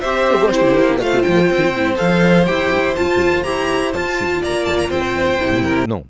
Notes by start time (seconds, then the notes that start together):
0.00 C4 G4 C5 E5
0.47 E4 C5
0.54 G4
0.74 A#3
0.99 A3 F4 C5 F5
1.22 F3 G5
1.50 C4
1.76 E4
1.95 F3 A4 F5
2.45 E4 G4 G5
2.96 F4 A5
3.42 E4 G4 A#5
3.93 F4 A5
4.40 A#3 D5 A#5
4.65 A5
4.78 A#5
4.89 C4 C5 G5
5.39 C3 E4
5.63 A#4